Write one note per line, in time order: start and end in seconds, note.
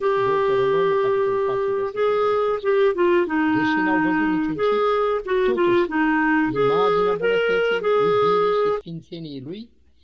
0.01 1.94 G4
1.94 2.59 G#4
2.62 2.94 G4
2.94 3.26 F4
3.26 4.55 D#4
4.55 5.20 G#4
5.25 5.54 F#4
5.54 5.87 F4
5.88 6.52 D#4
6.52 7.17 G#4
7.19 7.81 A#4
7.81 8.79 G#4